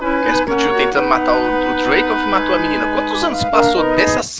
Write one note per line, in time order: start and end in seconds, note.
0.00 0.24 C#4
0.00 0.21 E4
0.00 0.47 B4
0.00 0.47 G#5
0.21 0.45 B3
0.21 0.44 D#4
0.45 0.92 A#3
0.45 0.70 C#4
0.45 0.93 C#5
0.45 2.35 F#5
0.71 0.91 F#4
0.91 2.33 B3
0.91 3.49 D#4
0.91 3.52 B4
2.33 3.50 G#3
2.33 3.29 G#5
3.30 3.75 F5
3.50 3.75 A#3
3.50 3.73 D4
3.50 3.98 A#4
3.74 4.22 B3
3.74 4.20 D#4
3.74 4.22 D#5
3.98 4.21 G#4